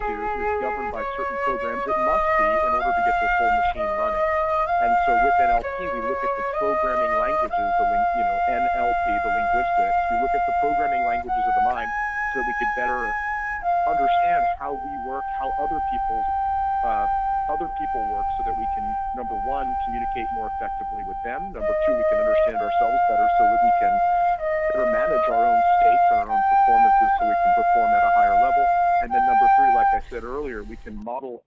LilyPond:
\new Staff \with { instrumentName = "flute" } { \time 4/4 \tempo 4 = 64 gis'4 cis''4 dis''4 f''4 | dis''4 f''4 cis''4 dis''4 | f''1 | fis''8 gis''2 f''4 g''8~ |
g''1~ | g''2. dis''4 | f''2 dis''4 f''4 | g''4 f''2 g''4 | }